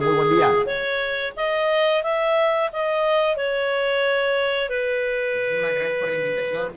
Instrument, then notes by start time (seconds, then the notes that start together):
clarinet
0.00 G#4
0.66 C#5
1.36 D#5
2.03 E5
2.72 D#5
3.36 C#5
4.69 B4